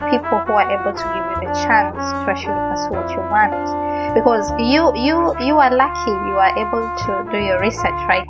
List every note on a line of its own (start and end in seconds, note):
0.00 0.23 D4
0.23 0.46 E4
0.46 0.95 F#4
0.96 1.44 E4
1.45 1.93 D4
1.95 2.43 C#4
2.45 2.92 D4
2.92 3.40 E4
3.40 5.32 D4
5.32 5.81 E4
5.82 7.25 F4
7.25 7.74 E4
7.77 8.24 F4